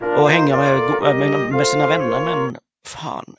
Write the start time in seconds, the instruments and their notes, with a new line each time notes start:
0.00 tuba A#3, trombone D4, horn F4, trumpet A#4
0.24 trombone D#4, trumpet C5
0.50 trombone F4, horn A#4, trumpet D5
0.75 tuba A3
0.99 tuba G3, trombone G4, trumpet D#5
1.50 tuba A3, trombone F4, horn C5, trumpet F5
1.99 trumpet C#5
2.06 tuba A#3
2.26 horn A#4